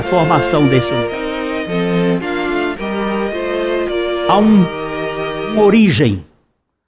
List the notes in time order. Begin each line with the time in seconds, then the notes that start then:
0.00 A3 F4 C5 F5
0.56 A#3 A#4 D5
1.08 C4 D#4 D#5
1.66 F3 C4 A4
2.20 A#3 D4 F4 F5
2.49 A3
2.77 G3 G4 A#4 D#5
3.31 A3 F4 C5
3.88 A#3 A#4 D5
4.40 D#3 G4 D#5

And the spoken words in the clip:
formação desse universo. Há um, uma origem,